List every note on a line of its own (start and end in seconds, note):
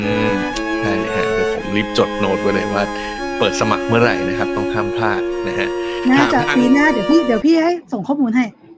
0.00 0.53 B3
0.00 0.53 D4
0.00 0.52 B4
0.00 1.06 G#5
0.52 1.60 A3
0.52 1.06 E4
0.52 1.58 C#5
1.06 1.59 A4
1.06 1.57 F#5
1.57 3.17 G#3
1.57 3.17 D#4
1.57 3.18 C5
1.57 5.29 G#5
3.17 4.76 C#4
3.17 7.42 F4
3.17 6.36 C#5
4.76 7.41 A#3
5.31 7.42 A#5
6.36 7.42 D5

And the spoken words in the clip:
มได้เลยฮะ เดี๋ยวผมรีบจดโน้ตไว้เลยว่าเปิดสมัครเมื่อไหร่นะครับ ต้องห้ามพลาดนะฮะน่าจะถามทางปีหน้าเดี๋ยวพี่เดี๋ยวพี่ให้ส่งข้อมูลให้